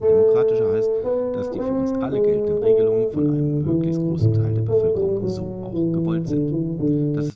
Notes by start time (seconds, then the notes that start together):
0.00 A3
1.03 B3
1.57 C4
2.11 G#3
2.61 A3
3.13 D3
3.65 E3
4.19 A2
4.68 A3
4.95 G3
5.22 F#3
5.72 E3
6.27 D3
6.51 E3
6.79 D3